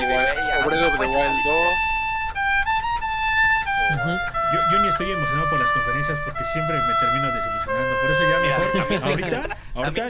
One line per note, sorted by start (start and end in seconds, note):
0.00 0.33 G5
0.35 0.67 F#5
0.67 0.99 G5
0.99 2.33 A5
2.35 2.65 G5
2.65 2.82 A5
2.82 2.98 A#5
3.01 3.65 A5
3.65 3.97 G5
3.97 4.30 F5
4.33 4.98 E5
4.98 6.32 D5
6.34 7.66 E5
7.66 9.00 C5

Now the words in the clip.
güey. Breath of the Wild así. 2. O Ujú. algo así. Yo, yo ni estoy emocionado por las conferencias porque siempre me termino desilusionando. Por eso ya Mira, mejor. a mí me ahorita, encanta- a mí ahorita